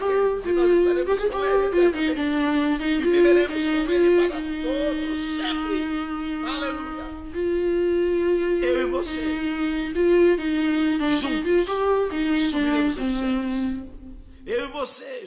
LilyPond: \new Staff \with { instrumentName = "viola" } { \time 4/4 \tempo 4 = 139 g'4 f'4. g'16 gis'16 g'4 | f'8 dis'8 d'4. dis'8 f'4 | dis'4 f'4 dis'2~ | dis'1~ |
dis'4 f'2.~ | f'4 dis'2 f'4 | dis'4. d'8 dis'8 f'8 g'4 | dis'4 d'4 c'2 | }